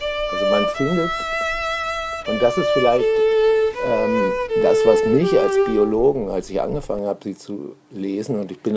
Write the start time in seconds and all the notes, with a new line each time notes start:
0.00 D5
0.74 E5
2.25 D5
2.98 A4
3.74 B4
4.48 A4
5.21 G4